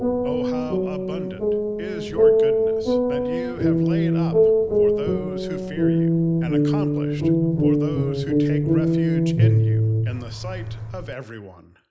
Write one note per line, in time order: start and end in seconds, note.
0.00 0.70 B3
0.70 1.39 F#3
1.39 2.12 G#3
2.16 2.85 A3
2.85 3.58 B3
3.60 4.32 E3
4.32 4.68 A3
4.70 5.06 G#3
5.06 5.76 F#3
5.76 6.48 E3
6.48 7.20 D3
7.21 7.57 E3
7.57 7.94 D3
7.94 8.27 C#3
8.27 8.64 D3
8.65 9.37 E3
9.37 10.09 A2